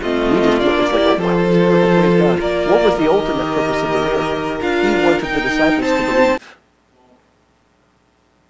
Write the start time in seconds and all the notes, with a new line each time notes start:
0.00 A3 C4 F4 D#5
0.59 A#3 D4 D5
0.91 E4 G4
1.17 F3 F4 A4 C5
2.39 A#3 A#4 D5
2.97 D#3 G4 D#5
4.61 D4 F4 F5
5.20 D#4 G5
5.79 C4 C5 A5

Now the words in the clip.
We just look, it's like, oh, wow, this miracle, praise God. What was the ultimate purpose of the miracle? He wanted the disciples to believe.